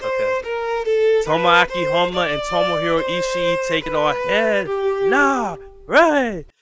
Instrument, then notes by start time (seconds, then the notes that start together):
violin
0.00 C5
0.44 A#4
0.85 A4
1.25 B4
1.69 C5
2.13 D5
2.96 C5
3.82 B4
4.65 G4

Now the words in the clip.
Okay. Tomoaki Honma and Tomohiro Ishii taking on Head, Nah, Right,